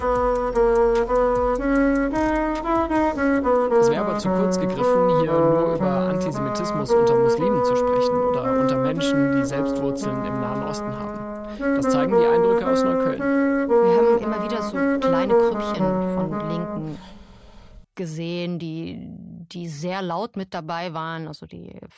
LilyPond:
\new Staff \with { instrumentName = "bassoon" } { \time 4/4 \tempo 4 = 114 b4 ais4 b4 cis'4 | dis'4 e'8 dis'8 cis'8 b8 ais8 gis8 | fis4 b4 e4 fis4 | gis4 ais4 b2 |
c'4 cis'4 cis4 gis4~ | gis2 cis'8 c'8 ais4 | c'4 cis'4 ais4 gis4 | cis'8 c'8 ais8 gis8 fis4 gis4 | }